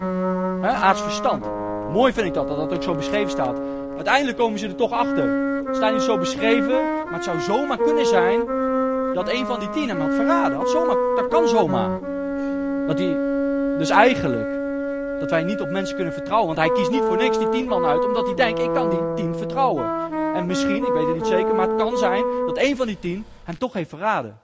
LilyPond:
\new Staff \with { instrumentName = "bassoon" } { \time 4/4 \tempo 4 = 85 fis4 gis4 gis,4 cis4~ | cis2. cis'4 | c'4 cis'8 dis'8 f'4 ais4 | c'4 gis4 cis'4 b4 |
ais8 fis8 cis'2.~ | cis'2.~ cis'8 b8 | a4 b4 e2 | e'8 dis'8 cis'8 b8 a4 b4 | }